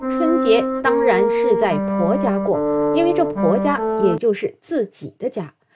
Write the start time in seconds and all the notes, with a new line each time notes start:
0.00 C4
0.83 A#3
1.68 G3
2.50 D3
3.34 G3
3.75 A3